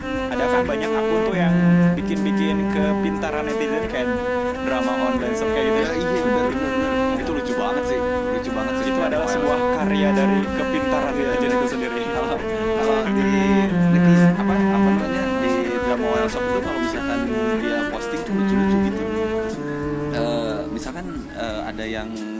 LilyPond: \new Staff \with { instrumentName = "cello" } { \time 4/4 \tempo 4 = 92 c'8 b8 a4 f4 g4~ | g4 a4 b4 c'4 | a4 b4 c'4 b4~ | b4 c'4 b4 g4 |
c'4 b4 ais4 a4 | g4 f4 g4 c'4 | b8 a8 b8 e'8 cis'8 a8 d'8 ais8 | g4 a4 d2 | }